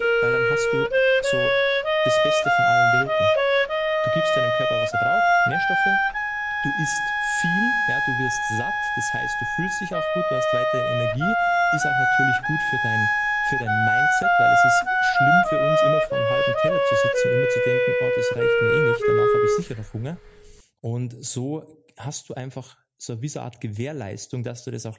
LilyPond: \new Staff \with { instrumentName = "clarinet" } { \time 4/4 \tempo 4 = 98 ais'4. c''8 cis''4 dis''4 | f''4 dis''8 cis''8 dis''2 | f''4 g''4 gis''2~ | gis''1~ |
gis''16 dis''2 f''4 fis''8.~ | fis''16 gis''2 fis''4 f''8.~ | f''16 fis''8 f''8 dis''4 cis''8. dis''16 cis''8. | b'2 ais'4 gis'4 | }